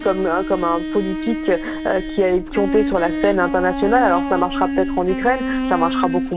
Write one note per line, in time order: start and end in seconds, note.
0.00 2.52 D#4
2.52 2.94 C#4
2.97 3.38 D#4
3.38 5.06 C#4
5.06 6.33 C4